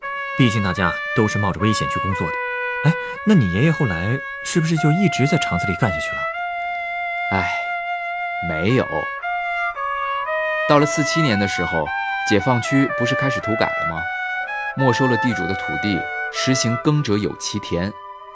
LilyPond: \new Staff \with { instrumentName = "trumpet" } { \time 4/4 \tempo 4 = 114 cis''4. d''4. cis''4 | b'2 cis''2~ | cis''4 f''2 e''4 | f''1~ |
f''8 cis''4 f''4 cis''4 dis''8~ | dis''8 e''4 fis''4 g''4 fis''8 | e''8 d''4 e''4 fis''4 gis''8 | a''4 fis''2 e''4 | }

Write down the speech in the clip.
毕竟大家都是冒着危险去工作的。哎，那你爷爷后来是不是就一直在厂子里干下去了？哎，没有。到了四七年的时候，解放区不是开始土改了吗？没收了地主的土地，实行耕者有其田。